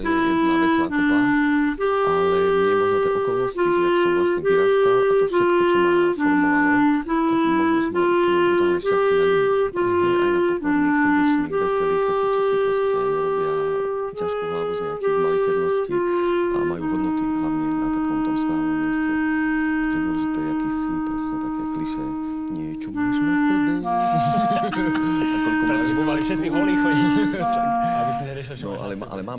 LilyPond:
\new Staff \with { instrumentName = "clarinet" } { \time 4/4 \tempo 4 = 68 e'4 d'4 g'2 | f'4 g'4 f'4 d'4 | e'4 f'4 g'4 f'4 | d'4 g'2. |
gis'4 g'4 f'4 dis'4~ | dis'1~ | dis'2 d'4 ais4 | dis'2 d'4 ais4 | }